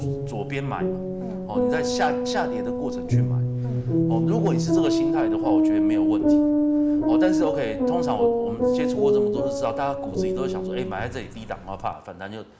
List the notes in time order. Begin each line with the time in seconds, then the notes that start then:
0.00 C#3
0.78 F#3
1.53 B3
3.10 B2
3.89 E3
4.68 E4
5.41 D#4
6.22 D4
7.02 D#4
7.40 C#4
7.79 B3
8.17 A#3
8.59 B3
8.96 G#3
9.34 C#4
10.15 F#3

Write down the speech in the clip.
左边买嘛，嗯，哦，你在下下跌的过程去买，嗯，哦，如果你是这个心态的话，我觉得没有问题，哦，但是 OK，通常我我们接触过这么多，就知道大家骨子里都是想说，哎，买在这里低档，然后怕反弹就